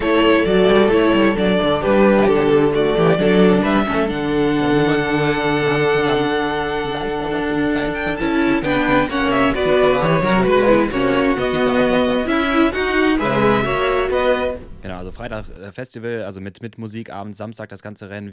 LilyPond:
<<
  \new Staff \with { instrumentName = "violin" } { \time 4/4 \tempo 4 = 132 cis''4 d''4 cis''4 d''4 | b'4 a'4 d''2 | e''4 fis''2.~ | fis''1~ |
fis''4. g''8 a''4 g''4 | fis''8 e''8 d''4 cis''4 b'4 | cis''4 dis''2 e''4 | fis''4 e''2 dis''4 | }
  \new Staff \with { instrumentName = "violin" } { \time 4/4 a'1 | g'2 fis'8 g'8 a'4 | b'8 a'2.~ a'8~ | a'1~ |
a'2. b'4 | cis''4 b'4. ais'8 b'8 b8 | fis'2. e'4 | fis'4 b'4 cis''4 b'4 | }
  \new Staff \with { instrumentName = "viola" } { \time 4/4 e'4 fis'4 e'4 d'4~ | d'2 a4 d'4~ | d'8 cis'8 d'2.~ | d'1~ |
d'2 e'4 d'4 | cis'4 fis'4 g'8 fis'4 e'8 | cis'4 b2 e'4 | dis'4 gis'4 fis'2 | }
  \new Staff \with { instrumentName = "cello" } { \time 4/4 a4 fis8 g8 a8 g8 fis8 d8 | g4 d4. e8 fis4 | g8 a8 d2.~ | d1 |
d'2 cis'4 b4 | ais4 b4 e8 fis8 gis4 | ais4 b2 cis'4 | dis'4 gis4 ais4 b4 | }
>>